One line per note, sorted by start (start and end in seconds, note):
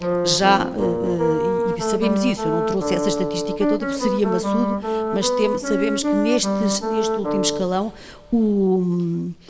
0.00 0.40 F3
0.40 0.76 F2
0.76 1.16 A#2
1.17 1.78 A#3
1.78 1.98 A3
2.00 2.36 G3
2.36 2.76 A3
2.79 3.58 D3
3.58 3.78 D4
3.79 3.98 C#4
3.98 4.18 B3
4.23 4.41 A3
4.41 4.81 G3
4.81 5.19 A3
5.19 5.59 B3
5.62 6.01 C#4
6.01 6.42 D4
6.42 6.80 G3
6.80 7.20 A3
7.23 7.63 D3